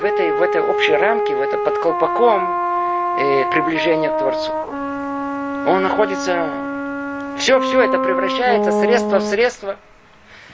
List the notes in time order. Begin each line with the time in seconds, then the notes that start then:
0.00 G#4
1.87 F4
3.72 D#4
4.69 C#4
7.50 C4
8.44 G#3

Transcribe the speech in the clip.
в этой, в этой общей рамке, в этом под колпаком э, приближения к Творцу. Он находится... Все, все это превращается средство в средство–